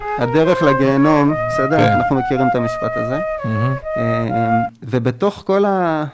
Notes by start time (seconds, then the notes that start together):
0.00 G#4
0.21 A#4
0.43 C5
0.84 C#5
1.27 D#5
1.69 F5
2.12 F#5
2.34 F5
2.54 D#5
3.38 C#5
3.82 D#5
4.27 F5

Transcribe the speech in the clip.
הדרך לגיהנום, בסדר? כן. אנחנו מכירים את המשפט הזה. Mm-hmm. ובתוך כל ה...